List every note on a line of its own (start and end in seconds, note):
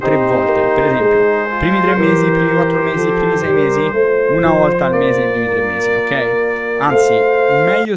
0.00 0.45 C4
0.00 1.49 D#4
0.00 0.99 G4
0.00 4.92 C5
0.45 0.94 A#3
0.97 1.95 G#3
0.97 1.96 G#4
1.50 1.99 F4
1.96 2.94 E3
1.96 3.95 G4
1.96 2.95 A#4
2.94 3.43 F3
2.94 3.44 A4
3.43 3.92 G3
3.43 3.93 A#4
3.92 4.42 A3
3.92 7.85 F4
3.92 5.41 C5
4.43 4.91 F3
4.91 6.87 A#3
4.91 6.89 D5
5.43 6.87 A#4
6.87 7.85 A3
6.87 7.85 C5
6.87 7.85 F5